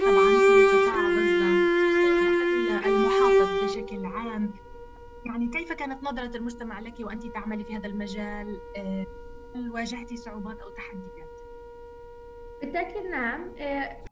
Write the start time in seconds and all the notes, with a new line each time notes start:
0.00 G4
0.94 F4
2.83 G4
3.74 A#4